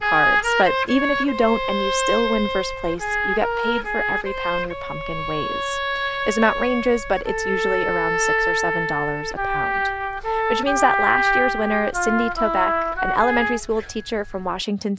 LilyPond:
\new Staff \with { instrumentName = "oboe" } { \time 4/4 \tempo 4 = 141 gis'4 ais'8 c''8 cis''4 c''4~ | c''2. gis'4 | ais'4 gis'4 c''4 cis''4~ | cis''1~ |
cis''4 a'2.~ | a'2 g'2 | a'4 g'2. | f'4 e'4. fis'8 gis'4 | }